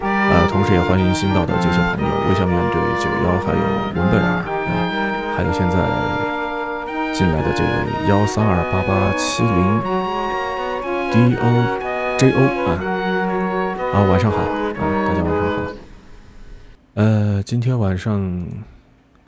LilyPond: <<
  \new Staff \with { instrumentName = "oboe" } { \time 4/4 \tempo 4 = 122 d''4 f''4 g''4 f''4 | dis''4 d''2 dis''4 | f''4 g''2 f''4~ | f''2 g''4 gis''4 |
ais''4 gis''2. | ais''2 gis''4 fis''4 | gis''2 fis''4 cis''4 | dis''4 b'4 cis''4 b'4 | }
  \new Staff \with { instrumentName = "saxophone" } { \time 4/4 ais'2. a'4 | ais'1 | gis'4 g'8 gis'8 ais'2~ | ais'1~ |
ais'4 dis''4 cis''2~ | cis''2~ cis''8 b'8 ais'4 | dis''4 cis''8 b'8 ais'2 | b'4 dis'4 ais'4 gis'4 | }
  \new Staff \with { instrumentName = "saxophone" } { \time 4/4 g'4 f'4 dis'8 d'8 c'4 | g'4 f'2 ais4 | c'8 d'8 dis'2 d'4~ | d'2 dis'4 f'4 |
dis'8 fis'4. f'8 dis'8 f'4 | fis'2 f'4 fis'4~ | fis'4 f'4 fis'2~ | fis'4 gis'4 dis'2 | }
  \new Staff \with { instrumentName = "cello" } { \time 4/4 g4 d4 dis4 f4 | g8 a8 ais4 gis4 g4 | f4 dis8 f8 g8 gis8 ais4~ | ais2 dis'4 d'4 |
dis'4 b2 ais4 | fis8 gis8 ais8 b8 cis'4 dis'8 cis'8 | b4 cis'4 fis2 | b4 ais8 gis8 g4 gis4 | }
>>